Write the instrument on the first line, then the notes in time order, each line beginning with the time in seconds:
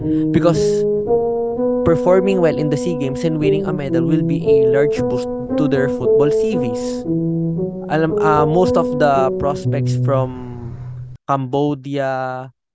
tuba
0.00 D#3
0.52 G#3
1.06 A#3
1.56 B3
3.42 G3
3.65 F#3
3.88 E3
4.44 A3
4.96 B3
5.49 C4
5.74 B3
6.03 A3
6.52 B3
7.04 E3
7.56 F#3
8.09 G#3
8.35 A#3
8.61 B3
9.14 F#3
9.64 B2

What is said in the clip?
because performing well in the SEA Games and winning a medal will be a large boost to their football CVs. Alam uh, most of the prospects from Cambodia,